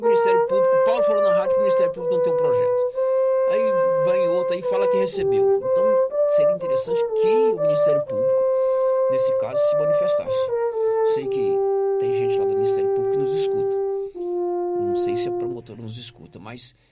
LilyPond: \new Staff \with { instrumentName = "horn" } { \time 4/4 \tempo 4 = 123 ais'4 c''4 d''4 c''4 | b'2 c''2~ | c''4. b'4 g'4 c''8~ | c''8 d''4 c''8 ais'8 a'4 d''8~ |
d''8 c''2. d''8~ | d''4 c''8 ais'8 a'4 g'4~ | g'1~ | g'4 f'2. | }